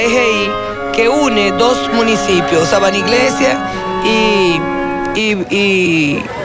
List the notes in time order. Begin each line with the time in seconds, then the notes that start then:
0.00 G#3 G#4 C5 D#5
0.73 C#4 C#5 F5
2.96 A3 C#4 F#5
3.32 G#3
3.69 F#3 F#4 A5
4.46 C#4 F4 G#5